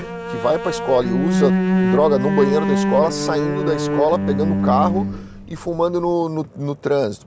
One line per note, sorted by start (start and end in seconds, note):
0.00 1.02 A#3
1.03 2.01 F#3
2.01 3.02 G3
3.07 4.09 D3
4.10 5.12 G2